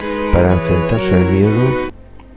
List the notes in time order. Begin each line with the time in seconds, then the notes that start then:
0.00 G#3 D#4 G#4 B4
0.25 A#4
0.46 E3 G#4 B4 C#5
0.94 F#3 F#4 A#4
1.21 E4
1.40 B2 D#4 F#4 B4